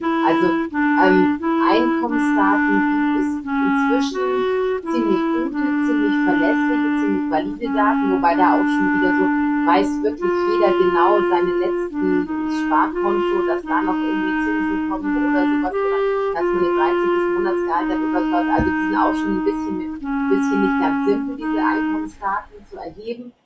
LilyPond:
\new Staff \with { instrumentName = "clarinet" } { \time 4/4 \tempo 4 = 87 e'4 d'4 e'4 d'4~ | d'4 cis'4 fis'4 e'4 | d'2. cis'4 | d'2~ d'8. f'4~ f'16~ |
f'4~ f'16 d'8 dis'4 f'4 dis'16~ | dis'4.~ dis'16 d'4 g'4 f'16~ | f'4.~ f'16 dis'2~ dis'16~ | dis'4 cis'2 dis'4 | }